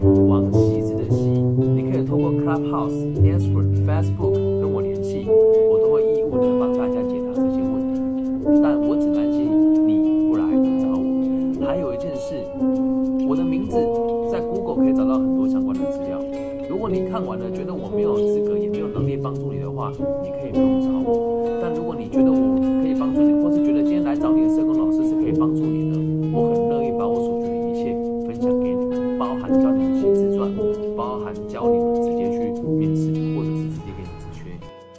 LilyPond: \new Staff \with { instrumentName = "tuba" } { \time 4/4 \tempo 4 = 57 g,8 a,8 b,8 c8 d4 g,4 | g4 a4 b4 c'4 | d'4 dis'4 c'4 cis'4 | c'4 ais4 c'4 cis'4 |
fis4 gis4 cis4 cis'8 c'8 | ais4 c'4 d'4 dis'4 | dis4 ais2 b4 | c'8 g8 gis4 ais4 dis4 | }